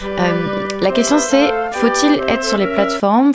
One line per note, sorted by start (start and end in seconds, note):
0.00 0.85 G3
0.00 1.27 G4
0.00 0.85 B4
0.00 0.87 D5
0.87 1.06 C4
0.87 1.71 C5
0.87 1.30 E5
1.06 1.28 B3
1.27 1.72 A3
1.27 1.71 A4
1.27 1.73 F5
1.71 2.15 B3
1.71 2.38 G4
1.71 2.14 D5
1.71 2.16 G5
2.16 2.59 C4
2.16 2.59 C5
2.16 3.00 E5
2.41 2.59 A4
2.59 3.00 C#4
2.59 3.00 A#4
2.59 3.00 E5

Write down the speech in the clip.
Euh, la question c'est, faut-il être sur les plateformes?